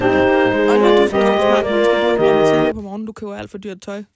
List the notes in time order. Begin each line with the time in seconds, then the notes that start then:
0.00 C4 D#4 G4 C5
0.28 A#3
0.52 G#3 G#4
0.79 F4 D5
1.10 G3 G4 A#4 D#5
1.36 G#3 C5
1.60 A#3 F4 A#4 D5
2.17 D#3 G4 D#5